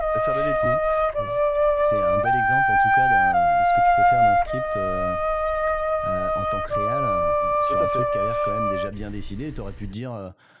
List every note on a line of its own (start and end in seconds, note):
0.00 1.11 D#5
1.14 2.24 D5
2.24 3.33 G5
3.33 4.44 F5
4.45 6.68 D#5
6.69 8.91 D5